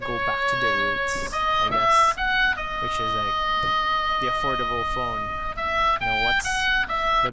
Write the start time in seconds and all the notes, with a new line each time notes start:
0.01 C#5
1.32 D#5
1.70 E5
2.16 F#5
2.56 D#5
5.56 E5
6.00 G5
6.44 F#5
6.88 E5